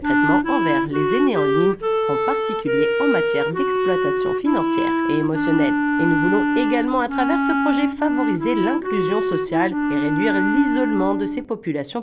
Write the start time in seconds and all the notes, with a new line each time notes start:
0.02 D4
0.43 E4
0.89 F#4
1.31 G4
1.80 A4
2.64 A#4
3.53 F#4
4.42 E4
5.30 D4
7.06 C#4
7.95 D4
8.37 E4
8.81 F#4
9.48 E4
9.69 D4